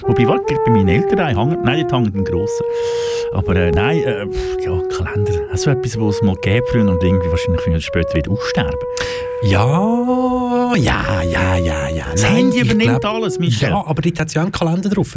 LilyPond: \new Staff \with { instrumentName = "horn" } { \time 4/4 \tempo 4 = 142 g'4 a'4 g'4 f'4~ | f'4 ais'2. | gis'2 fis'2 | gis'4 fis'4 ais'4 b'4~ |
b'2~ b'8 cis''4 b'8~ | b'1~ | b'2 cis''2~ | cis''8 b'4. ais'4 fis'4 | }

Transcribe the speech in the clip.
Wobei, warte, bei meinen Eltern hängen, nein, die hängen den grossen. Aber äh, nein, äh, ja, Kalender, also etwas, was es mal gäbe früher und irgendwie wahrscheinlich früher später wird aussterben. Ja, ja, ja, ja, ja. Das Nein, Handy übernimmt glaub- alles, Michel. Ja, aber dort hat es ja einen Kalender drauf.